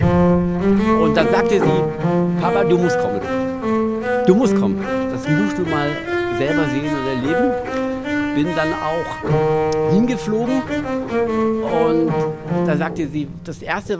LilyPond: \new Staff \with { instrumentName = "double bass" } { \time 4/4 \tempo 4 = 149 f4. g8 a4 ais4 | dis4 f4 ais4 b4 | c'4 a4 b4 g4 | c'4 d'4 e'4 f'4 |
d'4 dis'4 b4 c'4 | d'4 dis'2 dis4~ | dis2 dis'8 d'8 c'8 ais8 | a4 ais4 dis4 f4 | }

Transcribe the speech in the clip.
Und dann sagte sie, Papa, du musst kommen. Du musst kommen. Das musst du mal selber sehen und erleben. Bin dann auch hingeflogen und da sagte sie, das Erste,